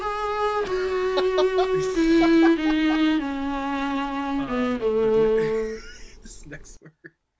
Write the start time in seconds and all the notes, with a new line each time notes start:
0.00 G#4
0.66 F#4
1.95 E4
2.57 D#4
3.19 C#4
4.47 B3
4.80 A3